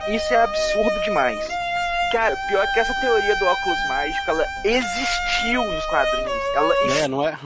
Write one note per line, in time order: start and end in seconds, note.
0.00 1.48 D#5
1.48 2.21 F5
2.21 4.79 G5
4.79 5.54 F5
5.54 6.27 D#5
6.27 7.01 C#5